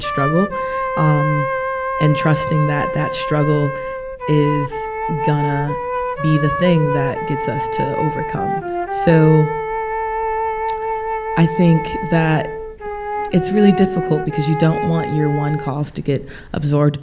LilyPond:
\new Staff \with { instrumentName = "flute" } { \time 4/4 \tempo 4 = 122 d''4 c''2.~ | c''1~ | c''8 b'4 a'2 b'8~ | b'8 cis''4 b'4 a'4.~ |
a'4 g'8 f'8 g'8 a'4.~ | a'1~ | a'2 gis'4 fis'4~ | fis'4 gis'2. | }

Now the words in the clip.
struggle, um, and trusting that that struggle is gonna be the thing that gets us to overcome. So I think that it's really difficult because you don't want your one cause to get absorbed